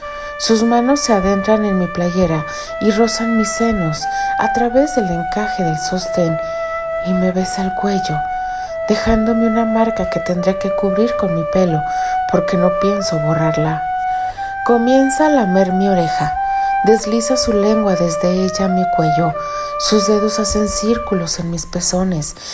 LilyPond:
\new Staff \with { instrumentName = "flute" } { \time 4/4 \tempo 4 = 90 d''1 | e''2 g''4 fis''4~ | fis''4 e''2 fis''4~ | fis''4 e''2~ e''8 d''8~ |
d''4. fis''4 d''4 e''8~ | e''8 fis''4 g''2 fis''8~ | fis''8 g''4 d''2 dis''8 | f''4 d''2. | }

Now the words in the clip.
Sus manos se adentran en mi playera y rozan mis senos a través del encaje del sostén y me besa el cuello, dejándome una marca que tendré que cubrir con mi pelo porque no pienso borrarla. Comienza a lamer mi oreja. Desliza su lengua desde ella a mi cuello. Sus dedos hacen círculos en mis pezones